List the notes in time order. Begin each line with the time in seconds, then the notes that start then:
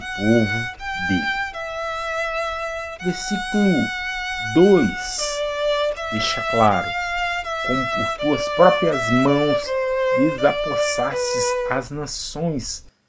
0.00 F#5
0.79 G5
1.53 E5
2.98 F#5
5.18 D5
5.96 E5
6.71 F5
7.43 E5
8.18 D5
8.92 E5
9.27 D5
9.66 C5
10.38 D5
11.10 B4